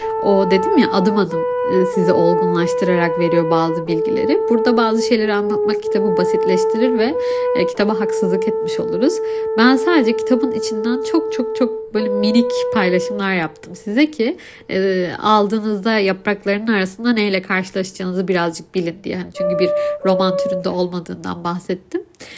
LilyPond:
\new Staff \with { instrumentName = "horn" } { \time 4/4 \tempo 4 = 93 a'2 b'4 a'4 | b'2 a'2 | gis'4 a'2 b'4 | a'1~ |
a'2~ a'8 b'4.~ | b'8 a'2.~ a'8~ | a'1~ | a'2 d''4 cis''4 | }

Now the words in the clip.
O dedim ya adım adım sizi olgunlaştırarak veriyor bazı bilgileri. Burada bazı şeyleri anlatmak kitabı basitleştirir ve e, kitaba haksızlık etmiş oluruz. Ben sadece kitabın içinden çok çok çok böyle minik paylaşımlar yaptım size ki e, aldığınızda yaprakların arasında neyle karşılaşacağınızı birazcık bilin diye. Yani çünkü bir roman türünde olmadığından bahsettim.